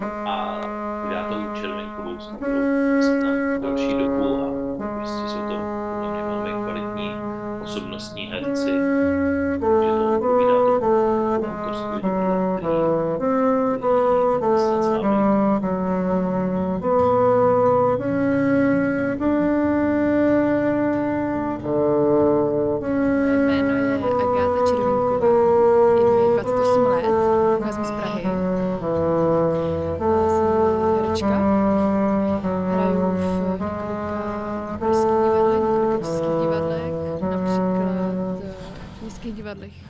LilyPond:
\new Staff \with { instrumentName = "bassoon" } { \time 4/4 \tempo 4 = 50 gis2 cis'4 cis4 | gis2. cis'4 | a8 b8 a8 gis8 fis8 e8 c'8 b8 | a8 g8 fis4 b4 cis'4 |
d'2 d4 cis'4 | b4 ais4 b8 a8 gis8 fis8 | e4 a4 g4 fis4 | gis4 a4 e4 fis4 | }